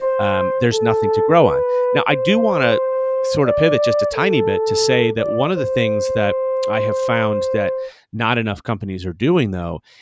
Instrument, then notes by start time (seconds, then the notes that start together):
horn
0.00 C5
0.70 A4
1.37 B4
2.07 C5
3.44 D5
4.13 A4
5.17 D5
5.54 C5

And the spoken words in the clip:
um, there's nothing to grow on. Now i do want to sort of pivot just a tiny bit to say that one of the things that i have found that not enough companies are doing though